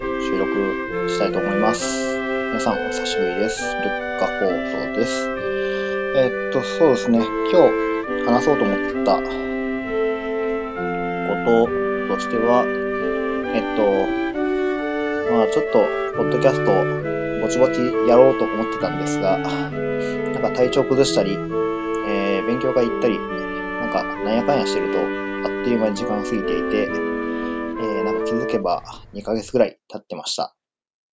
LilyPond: <<
  \new Staff \with { instrumentName = "trumpet" } { \time 4/4 \tempo 4 = 67 c''4. d''8 e''4 fis''4 | g''8 fis''8 e''4 d''2 | c''4 d''4 e''2 | f''4 d''2 g''4 |
fis''4 e''4 d''4 e''4 | cis''4 fis''4 e''2 | cis''2 d''4 b'4~ | b'4 d''2 c''8 d''8 | }
  \new Staff \with { instrumentName = "clarinet" } { \time 4/4 g'4 a'8 b'8 c''2 | d''4. c''4. b'4 | a'4 g'2 a'4~ | a'4 g'2. |
d''4. cis''8 a'4 b'4 | a'2 b'8 a'8 gis'4 | a'2. g'4~ | g'4 fis'4 e'2 | }
  \new Staff \with { instrumentName = "viola" } { \time 4/4 e'4 f'4 g'4 a'4 | g'1 | e'4 d'4 c'2~ | c'4 b4. c'8 d'8 e'8 |
fis'8 a'4 g'8 fis'4 e'4~ | e'4 d'8 cis'8 b4 e'4~ | e'2 d'2~ | d'4. c'8 b4 a4 | }
  \new Staff \with { instrumentName = "tuba" } { \time 4/4 c'4 f4 c'4 b8 a8 | b4 c'4 g2 | a4 b4 c'4 a4 | f4 g4. a8 b8 cis'8 |
d'4 a4 d4 gis4 | a4 d4 gis4 fis8 e8 | a4. g8 fis4 g4~ | g4 b8 a8 gis4 a4 | }
>>